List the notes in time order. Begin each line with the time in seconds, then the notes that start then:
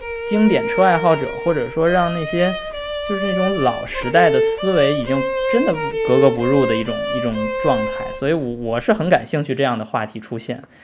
0.00 A#4
1.85 D#5
2.73 D5
3.93 C5
4.02 A#4
4.12 A4
4.57 D5
5.05 C5
5.73 A#4
5.92 A4
6.39 C5
6.85 D5
7.32 C5